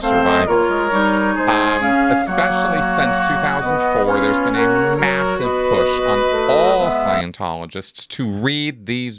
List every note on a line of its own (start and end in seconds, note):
0.00 0.46 A3
0.00 0.45 C4
0.00 0.46 C5
0.00 0.25 F5
0.26 0.48 D#5
0.46 0.68 A#3
0.46 0.90 F4
0.46 1.34 A#4
0.46 1.37 C#5
0.68 0.91 G#3
0.90 1.36 G3
0.90 1.78 D#4
1.34 1.82 G#3
1.34 2.24 G#4
1.34 1.82 C5
1.78 2.26 C#3
1.78 2.23 C#4
1.78 2.26 F5
2.26 3.61 F#3
2.26 3.62 A#3
2.26 4.06 F#4
2.26 3.60 C#5
3.60 4.07 B3
3.60 4.53 B3
3.60 4.05 D#5
4.06 4.97 C#4
4.06 4.51 F4
4.06 5.41 C#5
4.52 5.00 A#3
4.52 4.97 F#4
4.97 5.40 F#3
4.97 6.78 F#4
4.97 5.38 A#4
5.38 6.30 B3
5.38 7.19 B4
5.38 6.77 D#5
6.30 6.76 A3
6.77 7.21 G#3
6.77 7.21 B3
6.77 7.21 E5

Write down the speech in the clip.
Survival. Um, especially since 2004, there's been a massive push on all Scientologists to read these